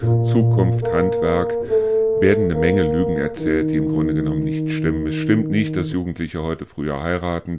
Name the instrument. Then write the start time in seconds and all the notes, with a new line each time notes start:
tuba
0.01 A#2
0.81 A#3
1.68 A3
2.54 A#3
3.36 D#3